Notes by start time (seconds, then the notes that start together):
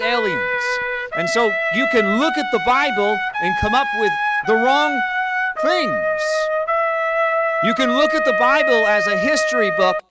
0.00 B4
1.11 E5
2.20 F#5
3.33 G#5
4.44 F#5
5.56 D#5
6.66 E5
7.77 D#5